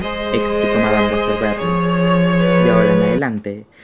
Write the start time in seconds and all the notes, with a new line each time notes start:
0.00 G#3 G#4 C5 D#5
1.58 F3 C#5
2.40 B4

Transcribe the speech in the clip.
explicó Madame Waterbury. De ahora en adelante,